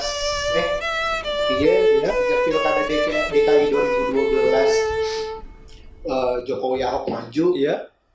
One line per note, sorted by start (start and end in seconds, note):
0.00 0.80 D5
0.80 1.22 E5
1.23 1.63 D5
1.63 2.05 A4
2.09 2.50 B4
2.50 2.89 C#5
2.89 3.10 D5
3.11 3.31 E5
3.31 3.72 A4
3.72 4.14 B4
4.15 5.40 A4